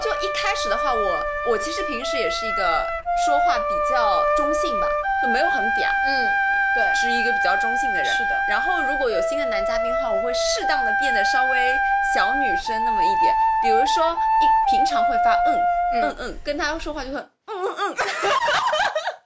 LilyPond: \new Staff \with { instrumentName = "flute" } { \time 4/4 \tempo 4 = 119 d''1 | e''2 f''4 d''4~ | d''2 g''2~ | g''1~ |
g''2 e''2~ | e''4 g''2.~ | g''4 a''2 g''8 a''16 ais''16 | a''4 g''8 f''2~ f''8 | }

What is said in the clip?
就一开始的话，我我其实平时也是一个说话比较中性吧，就没有很嗲，嗯，对，是一个比较中性的人。是的然后如果有新的男嘉宾的话，我会适当的变得稍微小女生那么一点，比如说一平常会发嗯嗯嗯，跟他说话就会嗯嗯嗯。